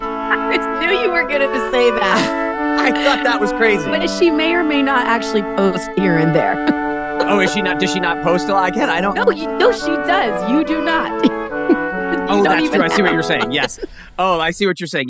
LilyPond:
<<
  \new Staff \with { instrumentName = "flute" } { \time 4/4 \tempo 4 = 141 a'2 b'4 cis''4 | d''4 e''4 fis''2~ | fis''4 e''2.~ | e''2 fis''2~ |
fis''1~ | fis''2 e''4 d''4~ | d''2 cis''4 b'4 | a'4 b'4 gis'2 | }
  \new Staff \with { instrumentName = "oboe" } { \time 4/4 e'2.~ e'8 a'8 | b'4 a'2. | b'2 a'2~ | a'1~ |
a'1~ | a'2~ a'8 g'8 fis'4 | gis'8 a'8 b'4 a'8 gis'8 fis'4~ | fis'2 e'2 | }
  \new Staff \with { instrumentName = "clarinet" } { \time 4/4 cis'2 b4 fis'4~ | fis'4 e'4 d'2~ | d'2 cis'2~ | cis'2 d'2~ |
d'1~ | d'2 cis'4 d'8 cis'8 | b4 e'2 d'4 | cis'4 dis'4 b2 | }
  \new Staff \with { instrumentName = "bassoon" } { \time 4/4 a2 gis4 a4 | b4 cis'4 d'4. cis'8 | b8 a8 g4 a2~ | a2 d'2 |
d1~ | d8 e8 fis8 g8 a4 d4 | e8 fis8 gis4 a4 d8 e8 | fis4 b,4 e2 | }
>>